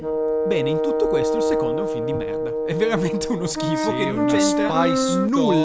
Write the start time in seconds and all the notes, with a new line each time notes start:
0.00 D#3
3.54 D#4
4.14 D4
4.71 C4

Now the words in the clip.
Bene, in tutto questo il secondo è un film di merda. È veramente uno schifo sì, che non c'entra nulla.